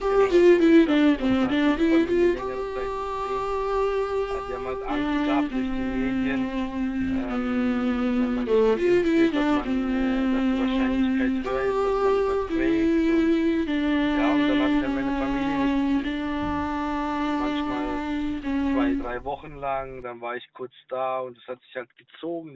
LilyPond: \new Staff \with { instrumentName = "viola" } { \time 4/4 \tempo 4 = 101 g'8 f'8 e'8 d'8 c'8 d'8 e'8 f'8 | g'1~ | g'16 d'4 c'2~ c'8.~ | c'16 b2 a8 f'8 e'8 d'16~ |
d'16 c'2. g'8.~ | g'4 e'2 d'4~ | d'4 cis'2 d'4~ | d'2. cis'4 | }